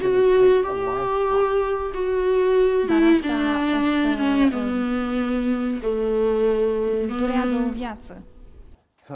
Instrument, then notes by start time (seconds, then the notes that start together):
viola
0.00 F#4
0.63 G4
1.93 F#4
2.88 E4
3.23 D4
4.17 C#4
4.51 B3
5.82 A3
7.09 B3